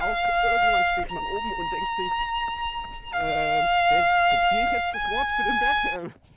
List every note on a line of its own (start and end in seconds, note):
0.00 1.03 F5
1.09 3.12 A#5
3.12 4.93 F5
4.93 5.96 G#5